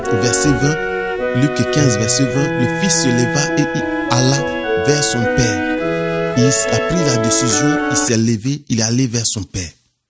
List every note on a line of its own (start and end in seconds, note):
0.00 0.57 A#3
0.00 0.61 C#4
0.00 0.58 F#4
0.00 1.16 F#5
0.57 1.15 F#3
0.57 2.32 F#4
0.57 1.18 A#4
1.18 1.76 B3
1.18 4.06 B4
1.18 2.33 D#5
1.77 2.34 B2
2.32 3.47 E3
2.32 5.21 E4
2.32 4.62 G#5
3.47 3.75 E4
3.78 4.05 D#4
4.05 4.34 C#4
4.05 5.19 C#5
4.36 4.64 B3
4.62 5.21 A3
4.62 5.77 F#5
5.19 5.79 B3
5.19 5.78 D#4
5.19 6.35 B4
5.78 6.37 E3
5.78 6.34 G#4
5.78 7.50 E5
6.34 6.65 A3
6.34 6.92 A4
6.34 6.94 C#5
6.65 6.94 B3
6.92 7.50 C#4
6.92 7.50 E4
6.92 8.09 A4
7.50 8.08 D4
7.50 7.79 D4
7.50 8.08 F#5
7.79 8.08 C#4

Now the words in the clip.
Verset 20, Luc 15, verset 20, le fils se leva et il alla vers son père. Il a pris la décision, il s'est levé, il est allé vers son père.